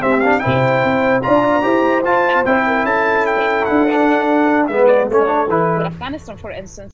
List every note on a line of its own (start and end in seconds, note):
0.00 0.20 C4
0.00 0.42 C4
0.00 0.41 G4
0.00 0.20 E5
0.20 0.40 D4
0.20 0.39 F5
0.39 1.21 E4
0.39 1.24 C5
0.39 1.20 G5
0.45 0.83 C3
0.83 1.24 C4
1.22 1.64 D4
1.22 1.62 F4
1.22 1.63 D5
1.22 2.03 A#5
1.62 2.03 E4
1.62 2.02 G4
1.62 2.64 C5
2.03 2.44 F4
2.03 2.45 F4
2.03 2.44 A5
2.45 2.84 C4
2.45 3.88 E4
2.45 2.85 G5
2.66 2.85 A#4
2.84 3.65 C#4
2.84 4.67 A4
2.84 3.26 A5
3.26 3.64 G5
3.64 4.68 D4
3.64 4.66 F#5
3.88 4.69 D4
4.66 5.09 G#3
4.66 5.11 B3
4.66 5.08 B4
4.66 4.87 E5
4.87 5.07 D5
5.09 5.48 A3
5.09 5.26 C#4
5.09 5.91 A4
5.09 5.50 C#5
5.26 5.46 D4
5.48 5.88 E3
5.48 5.90 E4
5.48 5.90 B4